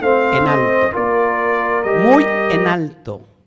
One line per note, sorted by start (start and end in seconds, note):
0.00 0.91 A3
0.00 0.92 C4
0.00 0.92 C5
0.00 0.47 F5
0.47 0.92 D#5
0.92 1.84 A#3
0.92 1.83 F4
0.92 2.73 A#4
0.92 1.83 D5
1.83 2.73 G3
1.83 2.73 G4
1.83 2.73 D#5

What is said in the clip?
en alto. Muy en alto.